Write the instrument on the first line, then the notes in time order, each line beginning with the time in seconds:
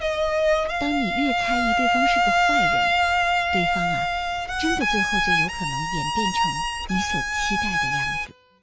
violin
0.00 D#5
0.68 F5
4.47 F#5
4.80 G#5
5.48 A#5
6.88 G#5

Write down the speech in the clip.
当你越猜疑对方是个坏人，对方啊。真的最后就有可能演变成你所期待的样子，